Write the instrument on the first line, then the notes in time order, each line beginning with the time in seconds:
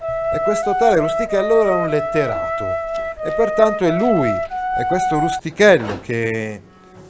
flute
0.00 E5
0.62 F#5
0.95 E5
1.27 D#5
1.87 E5
3.16 D#5
3.83 E5
4.48 F#5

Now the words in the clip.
e questo tale Rustichello era un letterato e pertanto è lui, è questo Rustichello che,